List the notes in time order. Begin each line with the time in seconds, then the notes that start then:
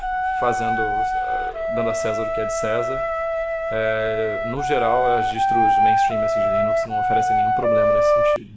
0.00 F#5
1.53 E5
4.56 F#5
5.34 G5
6.10 E5
6.87 F#5
7.62 D5